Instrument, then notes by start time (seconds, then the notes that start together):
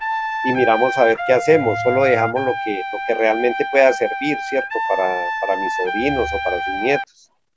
trumpet
0.00 A5
0.55 G5
1.17 F5
2.35 G5
4.70 A5
5.86 G5